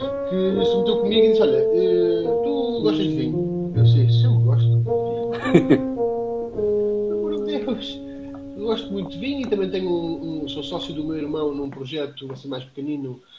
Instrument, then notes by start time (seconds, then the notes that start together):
tuba
0.00 C#4
0.56 A#3
1.12 A3
2.24 A#3
2.79 D#3
3.32 F3
3.74 A#2
4.85 A#3
5.44 C4
5.96 A#3
6.55 G#3
7.65 C#4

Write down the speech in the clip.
que se meteu comigo e disse: Olha, uh, tu gostas de vinho? Eu sei, se eu gosto de vinho. Pelo amor de Deus! Eu gosto muito de vinho e também tenho um, um, sou sócio do meu irmão num projeto assim mais pequenino,